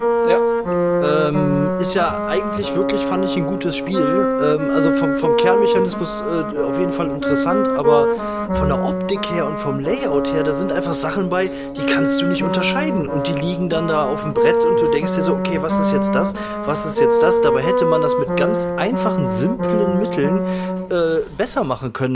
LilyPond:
\new Staff \with { instrumentName = "bassoon" } { \time 4/4 \tempo 4 = 92 ais4 f4 fis4 gis4 | cis2 c'4 cis'4 | ais4 gis4 cis4 cis'8 c'8 | ais8 gis8 fis4 gis4 cis4~ |
cis2 cis'4 fis4 | cis4 gis4 ais4 fis4 | g4 gis4 ais4 b4 | f4 fis4 f4 fis4 | }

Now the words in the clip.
Ja. Ähm, ist ja eigentlich wirklich, fand ich, ein gutes Spiel. Ähm, also vom, vom Kernmechanismus äh, auf jeden Fall interessant, aber von der Optik her und vom Layout her, da sind einfach Sachen bei, die kannst du nicht unterscheiden. Und die liegen dann da auf dem Brett und du denkst dir so, okay, was ist jetzt das? Was ist jetzt das? Dabei hätte man das mit ganz einfachen, simplen Mitteln äh, besser machen können.